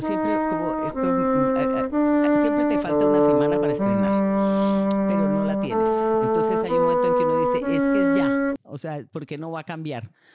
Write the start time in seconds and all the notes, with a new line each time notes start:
0.00 D#4
0.94 C4
1.90 D4
2.85 D3
3.77 G3
5.68 A3
6.68 B3
7.60 C#4